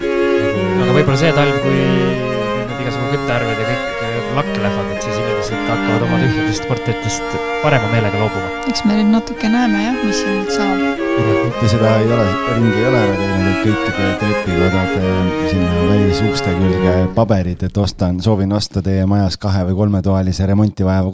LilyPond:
<<
  \new Staff \with { instrumentName = "violin" } { \time 4/4 \tempo 4 = 112 cis''4. dis''8 f''4 dis''4~ | dis''4 f''2.~ | f''16 dis''2 f''4 g''8.~ | g''16 f''2.~ f''8.~ |
f''4. g''4 gis''4 f''8~ | f''8 cis''4 dis''4 e''4 fis''8~ | fis''8 gis''4 fis''4 gis''8 f''4 | dis''2 f''4 ais'4 | }
  \new Staff \with { instrumentName = "violin" } { \time 4/4 gis'4 ais'8 c''8 cis''2 | c''4 cis''2.~ | cis''4~ cis''16 c''4 ais'4.~ ais'16~ | ais'1~ |
ais'2~ ais'8 gis'4.~ | gis'8 g'4 c''4 cis''4 b'8~ | b'4 e''8 cis''8 dis''8 c''8 gis'8 ais'16 gis'16 | ais'4 gis'2 fis'4 | }
  \new Staff \with { instrumentName = "viola" } { \time 4/4 f'4 fis'4 gis'4 ais'4 | gis'2.~ gis'16 ais'8.~ | ais'4~ ais'16 gis'4 d'4 dis'8.~ | dis'16 d'2.~ d'8.~ |
d'4. dis'2 cis'8~ | cis'8 e'4 gis'2 fis'8~ | fis'8 e'4. dis'8 gis'8 f'8 cis'8 | ais8 dis'8 c'4 cis'2 | }
  \new Staff \with { instrumentName = "cello" } { \time 4/4 cis'4 fis4 cis4 fis4 | gis4 cis4~ cis16 cis'8 c'8 ais8 gis16~ | gis16 g4 gis8 ais8 gis8 g8 f8 dis16~ | dis16 ais2.~ ais8.~ |
ais4. dis'4 c'4 cis'8~ | cis'8 ais4 gis4 cis'4 dis'8~ | dis'8 e'8 cis'8 ais8 c'8 gis8 cis'8 ais8 | fis8 dis8 gis4 cis4 fis4 | }
>>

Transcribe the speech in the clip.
et nagu. aga võib-olla see talv, kui nüüd need igasugu küttearved ja kõik äh, lakke lähevad, et siis inimesed hakkavad oma tühjadest korteritest parema meelega loobuma. eks me nüüd natuke näeme jah, mis siin nüüd saab et te seda ei ole, ringi ei ole ära teinud, et kõikide trepikodade sinna välisuuste külge paberid, et ostan, soovin osta teie majas kahe või kolmetoalise remonti vajava